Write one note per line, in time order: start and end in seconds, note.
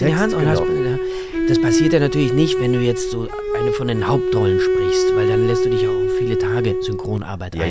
0.00 1.31 F#4
1.33 1.97 E4
1.97 3.27 F#4
3.28 3.92 G#4
3.92 7.18 F#4